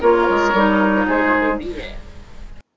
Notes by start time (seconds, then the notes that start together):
0.00 A#3 F4 A#4 C#5
0.29 G#3
0.53 G3 D#4
1.07 G#3 G#4 C5